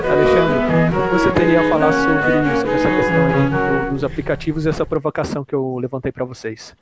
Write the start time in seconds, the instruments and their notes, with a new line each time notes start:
0.00 double bass B3, viola F#4, oboe B4, flute D#5
0.22 double bass A#3
0.45 double bass G#3, viola B3, flute E5
0.68 double bass E3, oboe G#4, flute D#5
0.91 double bass F#3, viola F#4, oboe A#4, flute C#5
1.11 viola E4
1.33 double bass G#3, viola D#4, oboe G#4, flute B4
1.73 double bass A#3, viola C#4, oboe F#4, flute C#5
2.21 double bass B3, viola B3, flute D#5
2.43 double bass A#3, viola C#4, flute C#5
2.63 double bass G#3, viola D#4, oboe G#4, flute B4
2.87 double bass F#3
3.07 double bass E3, viola C#4
3.32 double bass C#3
3.50 double bass F#3, oboe F#4, flute A#4